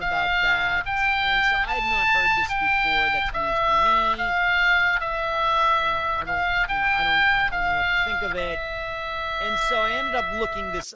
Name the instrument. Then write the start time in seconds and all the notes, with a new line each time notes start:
oboe
0.00 F5
0.86 G5
1.67 A5
2.48 G5
3.33 E5
4.17 F5
5.00 E5
6.26 F5
6.68 G5
7.51 F5
8.36 E5